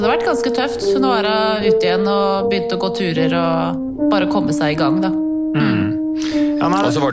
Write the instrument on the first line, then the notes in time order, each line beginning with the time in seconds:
tuba
0.00 A#3
0.81 G3
1.60 A3
2.38 A#3
3.15 C4
3.98 D4
4.72 D#4
6.31 D4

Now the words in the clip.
det har vært ganske tøft. Nå er hun ute igjen og begynte å gå turer og bare komme seg i gang, da. Mm. Ja, og så var